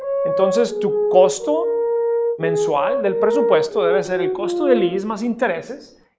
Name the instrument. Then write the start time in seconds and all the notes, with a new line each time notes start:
horn
0.00 C#5
0.68 G#4
1.39 A#4
2.38 G#4
2.72 C#5
3.03 A#4
3.70 G#4
4.05 F#4
4.37 F4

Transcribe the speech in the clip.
entonces tu costo mensual del presupuesto debe ser el costo de lease más intereses